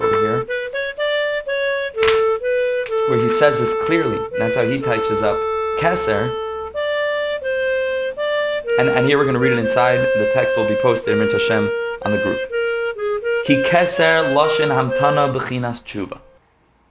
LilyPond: \new Staff \with { instrumentName = "clarinet" } { \time 4/4 \tempo 4 = 125 a'4 b'8 cis''8 d''4 cis''4 | a'4 b'4 a'2~ | a'4 b'4 a'2~ | a'2 d''4. c''8~ |
c''4 d''4 ais'4 gis'8 ais'8 | c''2. ais'4~ | ais'4 c''4 ais'4 gis'8 ais'8 | c''4 cis''8 c''8 ais'4 c''4 | }